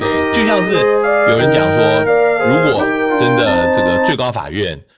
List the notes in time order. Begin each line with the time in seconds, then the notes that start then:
0.00 D#4 G4 A#4 D#5
0.65 G#3
0.71 G#4 C5
1.02 D5 F5
1.36 D#3 A#4 D#5 G5
2.04 A#3 D5 F5
2.39 G#4 C5
2.77 D#4 G4 A#4 G5
3.09 D4 F4
3.44 C4 D#4 C5 A5